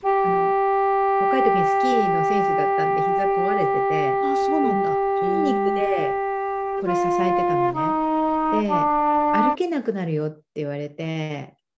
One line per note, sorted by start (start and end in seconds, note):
0.02 6.83 G4
6.83 7.71 F4
7.71 8.62 D#4
8.66 9.55 D4